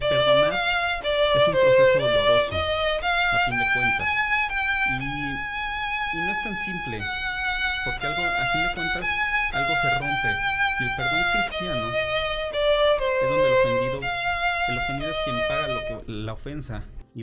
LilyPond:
\new Staff \with { instrumentName = "violin" } { \time 4/4 \tempo 4 = 120 d''4 f''4 d''4 c''4 | d''4 dis''4 f''4 g''4 | gis''4 g''4 gis''2~ | gis''2 fis''2 |
f''4. fis''8 gis''4 f''4 | g''2 f''4 dis''4~ | dis''4 d''4 c''2 | f''2 dis''2 | }